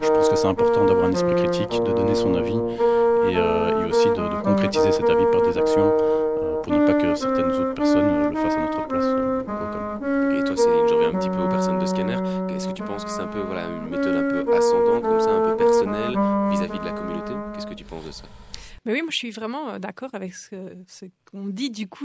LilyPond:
\new Staff \with { instrumentName = "bassoon" } { \time 4/4 \tempo 4 = 108 dis4 ais4 f4 ais,4~ | ais,4 ais4 a4 ais8 gis8 | g8 dis8 ais4 dis2 | d'4 c'4 d'4 dis'4 |
c'4 gis4 cis'4 ais4 | fis2. gis4~ | gis4 cis'4 ais4 a4 | ais8 gis8 g4 gis2 | }